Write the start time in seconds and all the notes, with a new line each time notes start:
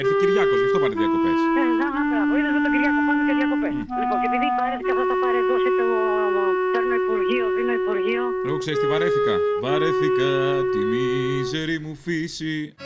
0.00 G4
0.93 E4
1.91 D4
3.86 B3
4.80 F#4
8.69 G#4
9.63 F#4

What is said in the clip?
Έρθει Κυριάκος, γι' αυτό πάτε διακοπές. Ε, α, μπράβο, είδες με τον Κυριακό, πάμε και διακοπές. Λοιπόν, και επειδή βαρέθηκα αυτά τα παρεδώσει το παίρνω Υπουργείο, δίνω Υπουργείο. Εγώ ξέρεις τι βαρέθηκα. Βαρέθηκα τη μίζερη μου φύση.